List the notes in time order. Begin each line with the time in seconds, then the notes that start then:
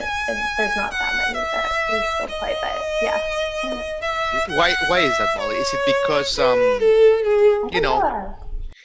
0.00 G#5
0.91 F#5
1.33 E5
2.28 D#5
4.01 E5
4.49 F#5
4.95 E5
5.38 C#5
6.36 B4
6.79 A4
7.23 G#4